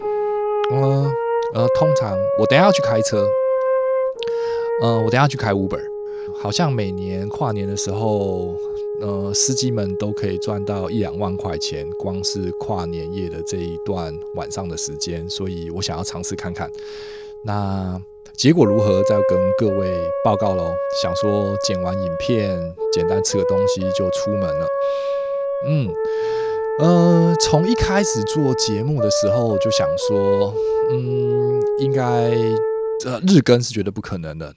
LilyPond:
\new Staff \with { instrumentName = "horn" } { \time 4/4 \tempo 4 = 58 gis'4 ais'8 c''8 cis''4 c''4 | ais'4 gis'2.~ | gis'1~ | gis'1~ |
gis'2 c''4 cis''4~ | cis''2 a'8 b'8 cis''4~ | cis''4 a'2. | d''8 cis''8 b'8 a'8 gis'4 a'4 | }